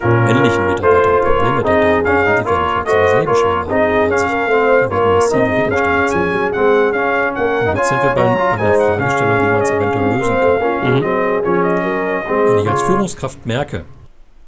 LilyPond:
<<
  \new Staff \with { instrumentName = "trumpet" } { \time 4/4 \tempo 4 = 147 ais'2 c''4 cis''4 | dis''4 f''4 cis''4 dis''4 | cis''4 dis''4 f''2 | cis''4 dis''4 f''4 gis''4 |
fis''4 f''4 fis''4 gis''4 | ais''4 gis''8 fis''8 f''4. dis''8 | f''2. dis''4 | cis''8 dis''2~ dis''8 cis''4 | }
  \new Staff \with { instrumentName = "horn" } { \time 4/4 f'2 c''4. ais'8 | gis'2 ais'4 c''4 | ais'4 gis'4. ais'8 c''4 | ais'4. gis'2~ gis'8~ |
gis'2 ais'4 cis''4~ | cis''4 c''4 gis'2~ | gis'4 c''4 f'8 fis'8 gis'4~ | gis'4 ais'4 gis'2 | }
  \new Staff \with { instrumentName = "trombone" } { \time 4/4 cis'2 f'2 | dis'4 cis'8 dis'8 f'4 fis'4 | f'4 dis'4 cis'4 c'4 | f'4 dis'4 cis'2 |
c'4 cis'4.~ cis'16 dis'16 f'4 | fis'8 f'8 dis'4 cis'2~ | cis'4 c'4 cis'4 c'4 | cis'2 c'4 f'4 | }
  \new Staff \with { instrumentName = "tuba" } { \time 4/4 ais,4 ais4 a4 ais4 | c'4 cis'4 ais4 a4 | ais4 c'4 cis'4 a4 | ais4 c'4 cis'4 f8 fis8 |
gis4 cis'4 ais4 cis'4 | fis4 gis4 cis4 cis'4~ | cis'8 c'8 ais8 a8 ais8 gis8 fis4 | f4 fis4 gis4 cis4 | }
>>